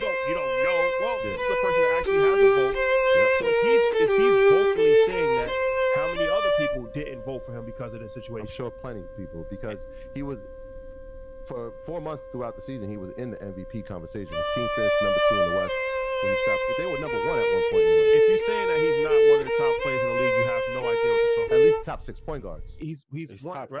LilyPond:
\new Staff \with { instrumentName = "violin" } { \time 4/4 \tempo 4 = 88 c''2 b'4 g'4 | c''4 ais'8. a'16 g'4 a'8 ais'8 | c''4 d''4 c''2~ | c''1~ |
c''1~ | c''4 d''2 c''4~ | c''4 ais'4 a'4 ais'4 | a'8 ais'8 c''4. ais'4 a'8 | }